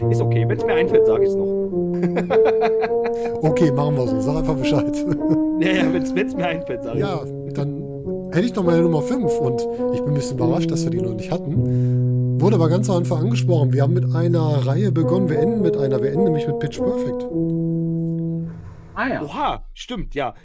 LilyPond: \new Staff \with { instrumentName = "tuba" } { \time 4/4 \tempo 4 = 104 ais,4 ais8 a8 g4 f4 | a4 ais4 b4 c'4 | d'4 dis'4 c'4 cis'4 | cis2 fis4 b4 |
ais4 b4 e4 fis4 | b,1~ | b,2 b8 ais8 gis4 | ais4 b4 e2 | }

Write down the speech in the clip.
Ist okay. Wenn es mir einfällt, sage ich es noch. okay, machen wir so. Sag einfach Bescheid. ja, ja, wenn es mir einfällt, sage ich. Ja, dann hätte ich noch meine Nummer 5 und ich bin ein bisschen überrascht, dass wir die noch nicht hatten. Wurde aber ganz am Anfang angesprochen. Wir haben mit einer Reihe begonnen. Wir enden mit einer. Wir enden nämlich mit Pitch Perfect. Ah ja. Oha, stimmt, ja.